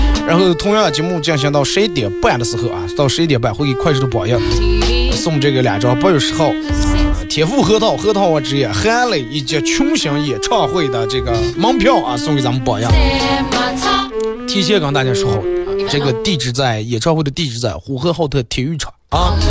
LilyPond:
\new Staff \with { instrumentName = "viola" } { \time 4/4 \tempo 4 = 117 d'4 a'4. g'8 f'4~ | f'2. g'4 | f'2 dis'4 d'4 | dis'4 d'4 dis'2~ |
dis'2~ dis'8 e'4 d'8 | g'2 f'8 e'4 d'8~ | d'8 c'2. a8 | b4 g4 f8 g8 a4 | }